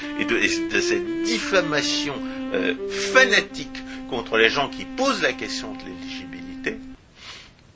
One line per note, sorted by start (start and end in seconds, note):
0.00 0.35 D4
0.36 0.71 E4
0.71 1.05 F4
1.05 1.40 E4
1.40 2.10 D4
2.11 2.77 C4
2.77 3.46 G3
3.48 6.95 C4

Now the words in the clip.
et de, cette diffamation euh, fanatique contre les gens qui posent la question de l'éligibilité,